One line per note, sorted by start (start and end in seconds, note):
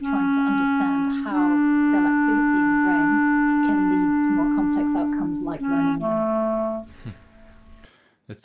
0.00 1.28 C#4
1.28 5.56 D4
5.57 5.98 C#4
5.98 6.84 A3